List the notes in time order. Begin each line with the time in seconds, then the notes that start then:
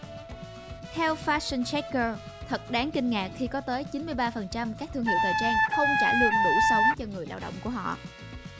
0.00 E5
5.06 A5
5.70 G#5
6.31 A5